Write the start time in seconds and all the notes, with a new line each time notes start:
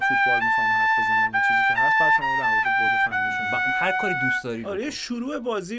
0.00 G5
0.41 A5
1.32 G5
1.75 A5
2.21 A#5
2.42 A5
2.64 G5
3.11 F#5